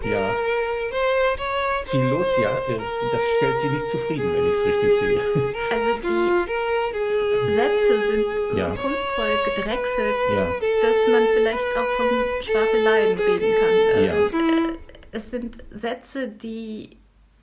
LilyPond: \new Staff \with { instrumentName = "violin" } { \time 4/4 \tempo 4 = 130 ais'2 c''4 cis''4 | c''2 ais'2~ | ais'4 gis'2. | ais'4 f'4 ais'4 gis'4~ |
gis'2. cis''4~ | cis''4 b'2 a'4~ | a'4 b'2 a'4~ | a'8 gis'8 a'4. gis'8 e'4 | }